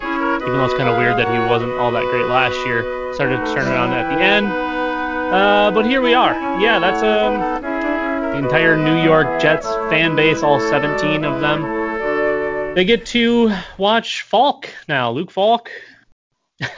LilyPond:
<<
  \new Staff \with { instrumentName = "flute" } { \time 4/4 \tempo 4 = 150 cis''4 dis''4 f''4 fis''4 | dis''1 | b'4 e''8 fis''8 g''4 fis''4~ | fis''2. gis''4~ |
gis''4 fis''2 e''4~ | e''4 dis''2 e''4 | cis''4 b'4 cis''4 d''4 | e''8 d''8 cis''4 d''2 | }
  \new Staff \with { instrumentName = "oboe" } { \time 4/4 gis'8 ais'8 b'2 cis''4 | b'1 | fis'4 b'2.~ | b'1 |
cis''2 b'8 a'8 gis'4~ | gis'8 ais'8 b'2 gis'4 | e'4 b'4 a'2 | b'4 a'2. | }
  \new Staff \with { instrumentName = "clarinet" } { \time 4/4 e'4 fis'4 gis'4 fis'4~ | fis'1 | dis'4 e'2 dis'4~ | dis'2. e'4~ |
e'2 dis'4 e'4~ | e'4 fis'4 b2 | a4 e'2 fis'4 | e'2 fis'2 | }
  \new Staff \with { instrumentName = "bassoon" } { \time 4/4 cis'4 b4 ais8 gis8 ais4 | b1~ | b8 a8 g8 fis8 e4 b4~ | b2. e'8 dis'8 |
cis'8 b8 a4 b4 cis'8 d'8 | cis'4 b8 a8 gis8 fis8 e4 | a4 gis4 a4 gis8 fis8 | gis4 a4 d2 | }
>>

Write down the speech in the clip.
Even though it's kind of weird that he wasn't all that great last year, started to turn it on at the end. Uh, but here we are. Yeah, that's um the entire New York Jets fan base, all 17 of them they get to watch Falk now, Luke Falk.